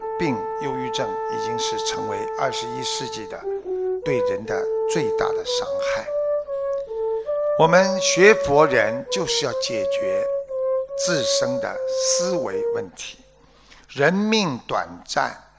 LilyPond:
\new Staff \with { instrumentName = "horn" } { \time 4/4 \tempo 4 = 149 a'1~ | a'1~ | a'8 g'8 fis'4 b'4 a'4~ | a'4. b'8 cis''4 d''4 |
cis''4 a'4 d''4 cis''4~ | cis''2~ cis''8 b'8 ais'8 c''8 | cis''2 c''4 cis''4~ | cis''4 c''2 ais'4 | }